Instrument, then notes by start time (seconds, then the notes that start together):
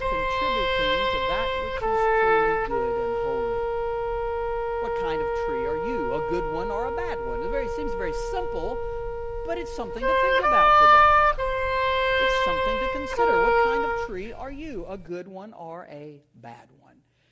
oboe
0.00 C5
1.81 A4
2.69 A#4
10.01 C5
10.42 D5
11.38 C5
13.17 A#4